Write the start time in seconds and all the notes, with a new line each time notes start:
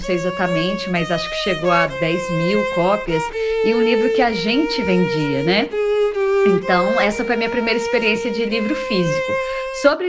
0.02 C#5
0.94 D#5
1.64 C#5
1.89 C5
3.07 A#4
3.32 A4
4.27 A#4
5.71 G#4
6.14 G4
6.61 C5
7.10 A#4
8.49 C5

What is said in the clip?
sei exatamente, mas acho que chegou a 10 mil cópias, e um livro que a gente vendia, né? Então, essa foi minha primeira experiência de livro físico. Sobre